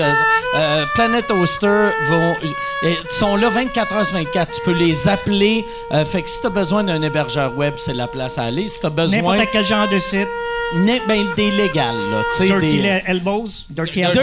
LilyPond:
\new Staff \with { instrumentName = "oboe" } { \time 4/4 \tempo 4 = 148 a'4 b'8 cis''8 d''4 cis''4 | a'2 cis''4. b'8 | a'4 cis''4. b'8 ais'4 | b'4 ais'2.~ |
ais'1~ | ais'2. c''4~ | c''4 ais'2 a'8 ais'8 | c''4 ais'2. | }